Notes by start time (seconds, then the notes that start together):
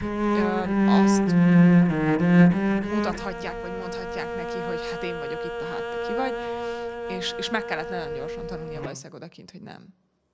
0.01 G#3
0.65 G3
1.27 F3
1.89 D#3
2.19 F3
2.53 G3
2.82 G#3
3.15 A#3